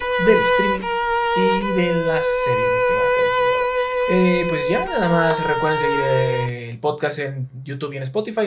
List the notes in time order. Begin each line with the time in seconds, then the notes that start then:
0.00 B4
0.81 A#4
1.61 B4
4.86 A#4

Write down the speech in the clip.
del streaming y de las series, mi estimada Karen Lover. Eh, pues ya, nada más recuerden seguir eh, el podcast en YouTube y en Spotify.